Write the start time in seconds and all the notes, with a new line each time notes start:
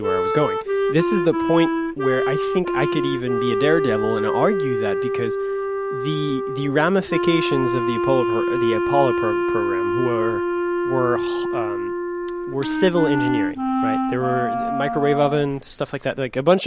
0.00 A4
0.65 G4
0.95 F4
1.28 E4
1.96 G4
2.62 F4
3.23 G4
7.08 F4
12.57 D#4
12.92 D4
13.53 C4
14.18 A#3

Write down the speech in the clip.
where I was going. This is the point where I think I could even be a daredevil and argue that because the the ramifications of the Apollo pro, the Apollo pro, program were were um, were civil engineering. Right. There were microwave oven stuff like that, like a bunch